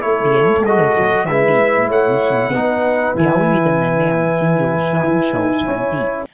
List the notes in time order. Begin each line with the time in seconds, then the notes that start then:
0.00 A3 E4 A4 C#5
0.63 G#3 F#4 D#5
0.96 F#3
1.26 G#3 E4 B4 E5
1.87 A3 C#5 F#5
2.48 B3 D#4
2.55 B4
3.14 E3 E4 G#5
5.02 E4
5.34 D#4
5.64 C#4 C#5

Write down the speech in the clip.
连通的想象力与执行力，疗愈的能量经由双手传递，